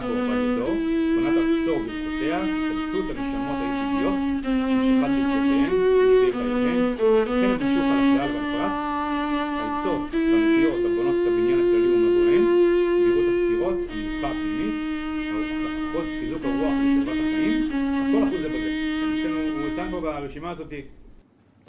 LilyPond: \new Staff \with { instrumentName = "viola" } { \time 4/4 \tempo 4 = 95 b4 e'2 dis'4~ | dis'4 cis'2 c'4 | cis'4 fis'4 b4 a8 b8 | cis'4 d'2. |
e'4 f'2.~ | f'2 dis'2~ | dis'2 cis'4 dis'4 | cis'4 dis'2. | }